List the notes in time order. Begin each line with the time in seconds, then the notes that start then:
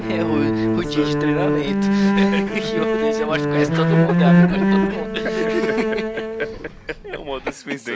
0.00 A2
0.83 D3
1.65 G3
2.48 A3
3.29 D3
3.69 E3
4.09 F3
4.50 G3
4.91 A3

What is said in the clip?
É o, o dia de treinamento. que o Denzel Washington conhece todo mundo, é amigo de todo mundo. É um modo de se pensar.